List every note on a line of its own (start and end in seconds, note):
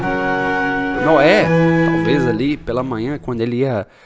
0.00 0.95 F#3
0.00 0.98 C#4
0.00 0.95 A#4
0.00 1.42 F#5
0.95 1.41 B3
0.95 1.45 D#4
0.95 2.38 B4
1.41 2.36 E3
1.41 2.40 E4
1.41 2.37 G#5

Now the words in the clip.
Noé, talvez ali pela manhã, quando ele ia